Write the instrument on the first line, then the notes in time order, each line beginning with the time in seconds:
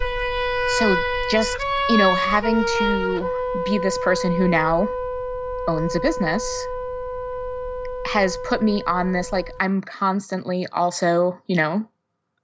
oboe
0.00 B4
1.59 C#5
2.42 A#4
3.20 B4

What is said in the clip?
so just you know having to be this person who now owns a business has put me on this like I'm constantly also, you know,